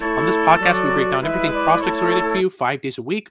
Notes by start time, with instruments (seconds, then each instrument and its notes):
0.00 bassoon A3, clarinet E4, oboe A4, flute C#5
0.59 bassoon F#3, clarinet F#4, flute D5
1.20 bassoon G#3, clarinet E4, oboe B4, flute E5
1.53 flute D5
1.79 bassoon A3, oboe A4, flute C#5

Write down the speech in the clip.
On this podcast, we break down everything prospects related for you five days a week,